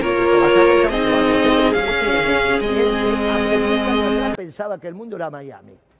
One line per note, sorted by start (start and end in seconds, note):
0.00 0.88 A#3
0.00 0.89 F4
0.00 0.87 A#4
0.00 0.89 C#5
0.88 1.73 C4
0.88 1.74 D#4
0.88 4.35 G#4
0.88 1.72 D#5
1.72 2.60 C#4
1.72 2.61 C#4
1.72 2.59 F5
2.60 4.34 G#3
2.60 4.35 C4
2.60 4.34 D#5